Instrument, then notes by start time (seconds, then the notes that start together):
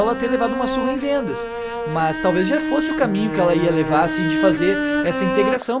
cello
0.00 C4
0.98 A#3
1.99 D#4
3.02 D#3
4.04 D#4
4.56 D4
5.07 C4